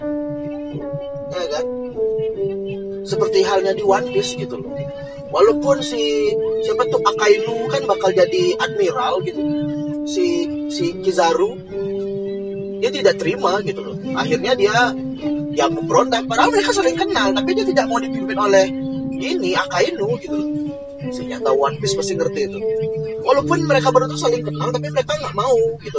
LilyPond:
\new Staff \with { instrumentName = "tuba" } { \time 4/4 \tempo 4 = 77 d'4 cis'4 b8 a8 g4 | a4 b4 cis'4 d'4 | a1 | d'2 fis4 g4~ |
g2 c'8 b8 c'8 d'8 | e'8 c'8 d'8 e'8 c'2~ | c'4 cis'4 d'8 cis'8 b8 a8 | g4 a4 d2 | }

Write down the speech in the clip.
Ya kan? Seperti halnya di One Piece gitu loh. Walaupun si siapa tuh Akainu kan bakal jadi admiral gitu. Si si Kizaru dia tidak terima gitu loh. Akhirnya dia yang memberontak padahal mereka saling kenal tapi dia tidak mau dipimpin oleh ini Akainu gitu loh. Si nyata One Piece pasti ngerti itu. Walaupun mereka berdua saling kenal tapi mereka nggak mau gitu